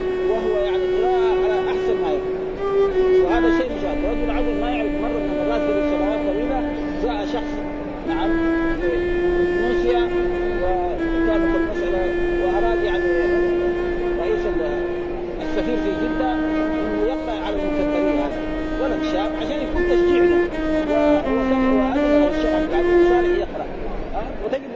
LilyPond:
\new Staff \with { instrumentName = "viola" } { \time 4/4 \tempo 4 = 82 fis'2.~ fis'8 g'8 | fis'8 e'8 d'2.~ | d'2. e'4 | f'2. e'4 |
f'1~ | f'4 dis'2. | d'4 dis'2 f'4 | dis'8 d'8 c'4 d'8 dis'8 f'4 | }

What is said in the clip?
وهو يعني قراءة على أحسن ما يقرأ. وهذا شيء مشاهد رجل عجل ما يعرف مرة من المرات قبل سنوات طويلة جاء شخص نعم من اندونيسيا وكانت المسألة وأراد يعني رئيس السفير في جدة إنه يقرأ على المكبرين هذا ولد شاب عشان يكون تشجيع له. وأذن له الشيخ عبد العزيز بن صالح يقرأ. ها؟ وتجد